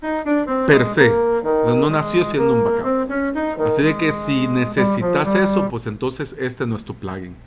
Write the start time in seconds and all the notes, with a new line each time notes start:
0.02 D#4
0.25 D4
0.46 C4
0.72 G#3
0.97 A#3
1.43 D#3
1.88 G#3
2.37 A#3
2.82 C4
3.08 C#4
3.34 D#4
3.57 D#3
3.81 G#3
4.75 G3
5.00 F3
5.24 G3